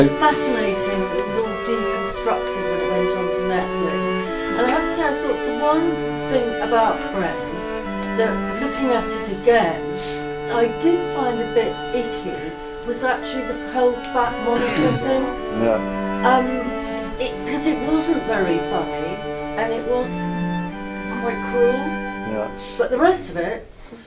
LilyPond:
<<
  \new Staff \with { instrumentName = "violin" } { \time 4/4 \tempo 4 = 84 d''2 e''4 d''4~ | d''4 cis''4 e''4 fis''4~ | fis''2. e''4~ | e''4 fis''2.~ |
fis''2~ fis''8 e''8 fis''4~ | fis''2 e''2 | fis''1 | a''4 g''2. | }
  \new Staff \with { instrumentName = "violin" } { \time 4/4 a'4 b'4 cis''4 b'4~ | b'4 a'2.~ | a'2 b'2 | a'1~ |
a'1 | cis''4 fis'4 b'4 a'4~ | a'1~ | a'4 b'2. | }
  \new Staff \with { instrumentName = "viola" } { \time 4/4 fis'2 g'4 fis'4~ | fis'2 e'4 d'4~ | d'1 | cis'4 d'2.~ |
d'1 | cis'4 d'2 cis'4 | d'1~ | d'1 | }
  \new Staff \with { instrumentName = "cello" } { \time 4/4 d'4 b4 ais4 b4~ | b4 fis4 cis'4 d'4 | d4 d'8 cis'8 b8 a8 g4 | a4 d2.~ |
d2 d'4. cis'8 | b8 ais8 b8 a8 g4 a4 | d1 | f4 g2. | }
>>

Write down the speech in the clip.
it was fascinating. It was all deconstructed when it went on to Netflix, and I have to say, I thought the one thing about Friends that looking at it again, I did find a bit icky was actually the whole fat monitor thing. Yeah. Um, because it, wasn't very funny and it was quite cruel, Yeah. but the rest of it was